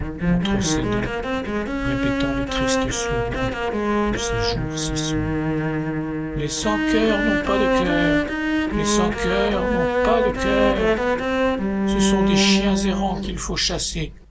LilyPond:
\new Staff \with { instrumentName = "cello" } { \time 4/4 \tempo 4 = 145 dis8 f8 g8 dis8 gis8 ais8 c'8 gis8 | cis'2 c'4 ais4 | c'8 ais8 gis4 ais4 dis4~ | dis1 |
dis'4 d'4 c'4 d'4 | dis'4 gis4 ais4 b4~ | b4 c'4 a8 b8 c'4 | g1 | }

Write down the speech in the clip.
entre ses dents, répétant les tristes slogans de ces jours si sombres. Les sans-cœurs n'ont pas de cœur, les sans-cœurs n'ont pas de cœur. Ce sont des chiens errants qu'il faut chasser